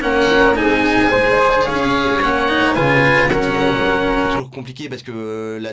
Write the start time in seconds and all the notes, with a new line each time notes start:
0.00 A#3 C#4 A#4 F#5
0.55 C4 D#4 G#4 G#5
1.09 G#3 G#4 C5
1.64 C#4 C#5 F5
2.22 A#3 C#4 F#5
2.48 D#4
2.74 C#3 F4 B4 G#5
3.28 F#3 C#4 A#4 F#5